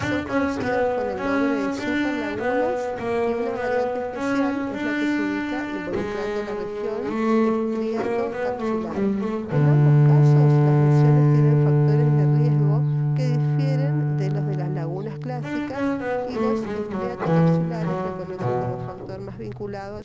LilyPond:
\new Staff \with { instrumentName = "double bass" } { \time 4/4 \tempo 4 = 101 d'8 cis'8 b4 cis'4 d'4 | b4 ais4 b4 cis'4 | d'2 gis2 | a4. ais8 b8 a8 g8 a8 |
d1~ | d1~ | d2 d'8 cis'8 b8 a8 | gis8 fis8 e4 fis4 b,4 | }